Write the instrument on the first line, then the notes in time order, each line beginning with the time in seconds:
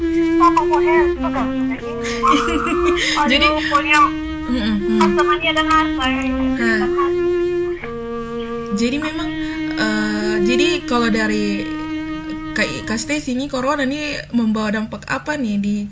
viola
0.00 E4
0.59 F4
1.16 C4
1.81 A#3
2.71 F4
3.00 D#4
4.79 F4
5.43 D#4
6.01 C4
6.58 F4
7.82 A#3
9.01 D#4
10.20 F4
10.79 D#4